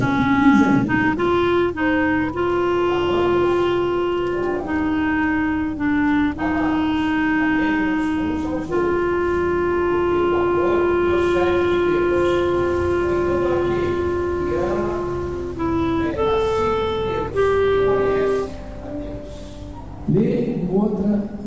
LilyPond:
\new Staff \with { instrumentName = "clarinet" } { \time 4/4 \tempo 4 = 104 cis'4. dis'8 f'4 dis'4 | f'1 | dis'2 d'4 dis'4~ | dis'2. f'4~ |
f'1~ | f'1~ | f'2. e'4 | a'2 g'2 | }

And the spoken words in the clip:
O que, que diz aí? Lê outra,